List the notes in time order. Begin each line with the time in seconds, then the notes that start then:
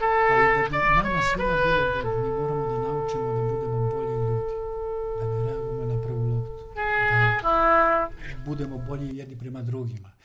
0.00 A4
0.72 D5
1.03 C#5
1.38 B4
2.03 A4
6.75 G#4
7.42 E4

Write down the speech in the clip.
Ali da bi nama svima bilo bolje, mi moramo da naučimo da budemo bolji ljudi, da ne reagujemo na prvu loptu, da budemo bolji jedni prema drugima.